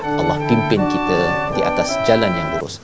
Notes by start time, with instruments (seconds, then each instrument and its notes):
0.00 tuba D3, trombone D4, flute A4, oboe F#5
0.39 trombone E4, oboe G5
0.76 tuba D4, trombone F#4, flute D5, oboe A5
1.13 tuba C#4
1.52 tuba B3, trombone D4, oboe G5
1.87 tuba C#4, trombone E4, flute E5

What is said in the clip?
Allah pimpin kita di atas jalan yang lurus.